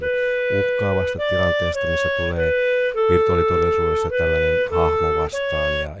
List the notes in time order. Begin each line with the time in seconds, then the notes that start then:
0.01 B4
1.17 D5
1.74 C#5
2.36 B4
2.94 A4
4.10 B4
4.70 A4
5.32 C#5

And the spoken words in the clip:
eli uhkaavasta tilanteesta, missä tulee virtuaalitodellisuudessa tällainen hahmo vastaan ja,